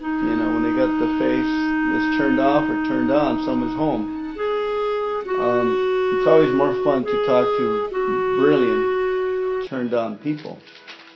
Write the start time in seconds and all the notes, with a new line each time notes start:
0.00 D#4
4.35 G#4
5.25 F#4
7.02 G#4
7.91 F#4